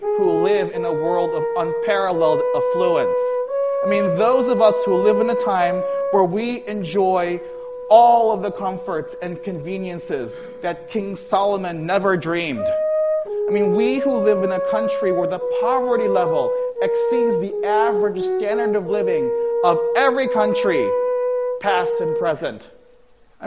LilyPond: \new Staff \with { instrumentName = "horn" } { \time 4/4 \tempo 4 = 86 gis'4 ais'2 b'4~ | b'4 cis''4 b'2 | cis''4 b'2.~ | b'1~ |
b'2 dis''4 gis'4 | cis''2 b'2 | ais'4 gis'4 fis'8 gis'8 ais'4~ | ais'4 b'2 ais'4 | }